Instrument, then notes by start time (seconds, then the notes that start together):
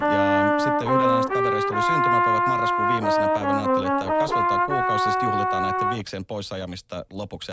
trombone
0.00 D4
0.87 C4
1.29 G4
1.73 F4
3.01 D#4
3.41 C#4
3.63 C4
3.83 C#4
4.08 D#4
4.31 F4
4.69 F#4